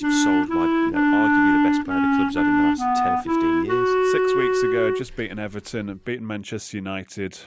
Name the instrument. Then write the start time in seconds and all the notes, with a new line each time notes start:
clarinet
0.00 D4
0.47 E4
0.92 D4
1.85 C#4
2.32 D4
2.76 B3
3.25 E4
3.66 F#4